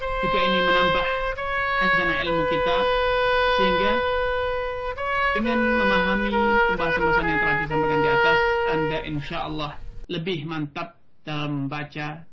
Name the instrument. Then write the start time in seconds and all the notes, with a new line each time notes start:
oboe
0.00 C5
1.36 C#5
2.25 B4
4.96 C#5
5.44 B4
6.31 A#4
6.78 B4
6.99 A#4
7.21 G#4
7.69 A#4